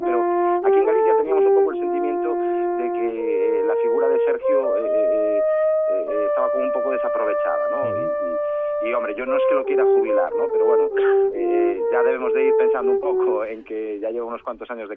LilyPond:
\new Staff \with { instrumentName = "horn" } { \time 4/4 \tempo 4 = 143 f'4. g'8 a'4 g'4 | f'2.~ f'8 ais'8~ | ais'2~ ais'8 c''8 d''8 dis''8~ | dis''2~ dis''8 d''4.~ |
d''1~ | d''2 c''4 g'4 | c''8 ais'8 a'4 g'4 f'4 | ais'4 a'4. g'8 fis'4 | }